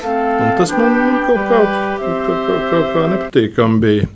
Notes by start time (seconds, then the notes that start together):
0.00 A3 C4 A4 F5
0.64 B3 D4 G4 G5
1.33 G3 G4 B4
1.97 C4 C5 E5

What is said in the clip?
Un tas man, man kaut kā, kaut, kaut kā nepatīkami bija.